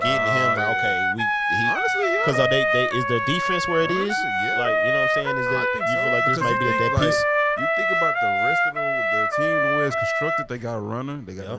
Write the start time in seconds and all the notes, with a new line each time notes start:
0.00 E5
0.56 F#5
1.17 G#5
1.75 F#5
2.02 E5
2.32 D#5
2.90 C#5
4.08 F#5
4.64 D#5
5.25 B4
5.79 E5
6.40 C5
7.00 D5
7.57 E5
8.14 F5
8.75 E5
9.31 D5
9.90 E5